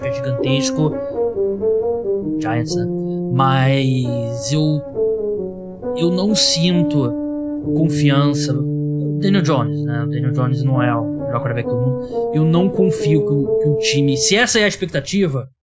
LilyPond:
\new Staff \with { instrumentName = "tuba" } { \time 4/4 \tempo 4 = 134 cis'4 c'4 cis'8 ais8 g8 a8 | ais8 g8 dis4 f2 | cis4 cis'2 a8 gis8 | fis4 b4 cis'4 d'4~ |
d'4 d2.~ | d1 | d'4 cis'4 b4 ais4 | b8 a8 gis4 a2 | }